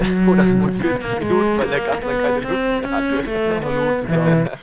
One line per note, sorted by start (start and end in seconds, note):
0.00 0.79 F#3
0.82 1.01 B3
1.01 1.21 A#3
1.21 1.61 G#3
1.63 2.01 A#3
2.01 2.42 B3
2.43 2.83 C4
2.83 3.23 C#4
3.25 3.62 A3
3.62 4.03 B3
4.08 4.47 E3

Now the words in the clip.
oder 45 Minuten, weil der Gast dann keine Lust mehr hatte. Ja, hallo zusammen.